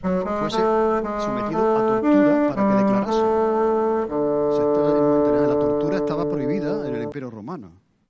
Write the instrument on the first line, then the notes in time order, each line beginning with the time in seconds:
bassoon
0.03 F#3
0.24 G#3
0.51 A3
1.02 G#3
1.51 A3
2.01 D4
2.55 G3
3.05 A3
4.08 D3